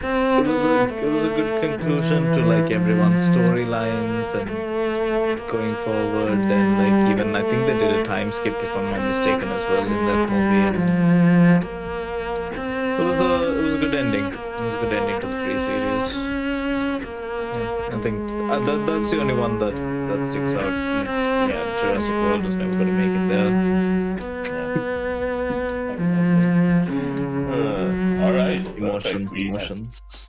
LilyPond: \new Staff \with { instrumentName = "cello" } { \time 4/4 \tempo 4 = 67 c'8 b8 a4 e4 f4 | ais4 a4 ais4 g4 | a4 ais4 c'8 ais8 gis8 g8 | f4 ais4 c'4 cis'4 |
ais4 c'4 cis'4 ais4 | gis2 cis4 cis'8 c'8 | ais8 gis8 fis2 b4~ | b4 f4 cis4 fis4 | }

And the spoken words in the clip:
it was a it was a good conclusion to like everyone's storylines and going forward, and like even I think they did a time skip, if I'm not mistaken, as well in that movie, and it was a it was a good ending. It was a good ending to the free series. Yeah, I think uh, that that's the only one that that sticks out. And, yeah, Jurassic World was never going to make it there. Yeah. Oh, lovely. Uh, all right. perfect. Emotions, have- emotions.